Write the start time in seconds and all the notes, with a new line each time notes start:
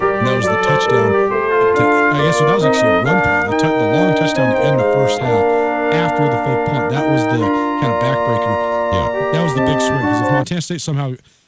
0.00 G3 G4 A#4 D5
0.22 C5
0.41 F#3 A4 D5
0.64 C5
0.84 G3 A#4
1.12 G4
1.28 A3 A4 C5
1.50 F4
1.73 D4 F5
2.17 A#3 A#4 D5
2.60 C4 D#4 D#5
2.82 A4
3.05 A#3 D4 A#4 F5
3.46 D#4 G5
3.91 D4
4.33 C4 C5 G#5
4.54 A#3 G5
4.78 G#3 F5
5.19 A#3 D4 A#4
6.94 D#4 G5
7.39 D4 F4 A#5
7.81 A#3 D5
9.13 G4
9.54 C4 D#5 A5
10.00 D4 F#4 D5
10.22 C5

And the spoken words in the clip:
and that was the touchdown. To, I guess so that was actually a run play. The, t- the long touchdown to end the first half after the fake punt. That was the kind of backbreaker. Yeah. That was the big swing because if Montana State somehow